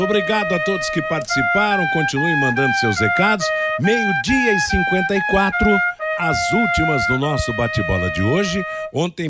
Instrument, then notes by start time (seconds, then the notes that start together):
trumpet
0.00 D#5
1.28 F5
1.69 G5
2.14 G#5
2.55 G5
2.96 F5
3.39 D#5
3.83 G5
4.26 G#5
4.68 G5
5.14 G#5
5.52 F5
5.99 D#5
6.19 F5
7.21 D#5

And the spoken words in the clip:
Obrigado a todos que participaram. Continue mandando seus recados. Meio-dia e 54 as últimas do nosso bate-bola de hoje. Ontem,